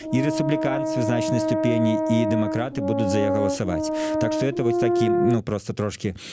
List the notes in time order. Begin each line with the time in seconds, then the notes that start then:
0.00 D#4
2.69 C#4
3.59 D#4
4.50 F4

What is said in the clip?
І рэспубліканцы значнай ступені і дэмакраты будуць за я галасаваць. Так что это вось такі ну просто трошки